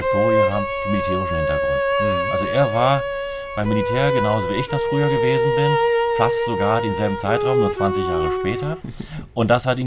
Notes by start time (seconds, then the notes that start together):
0.00 C5
0.52 C#5
3.64 B4
4.67 A#4
7.24 G#4
7.76 F#4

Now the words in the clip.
Historie haben, den militärischen Hintergrund. Mhm. Also er war beim Militär, genauso wie ich das früher gewesen bin, fast sogar denselben Zeitraum, nur 20 Jahre später. Und das hat ihn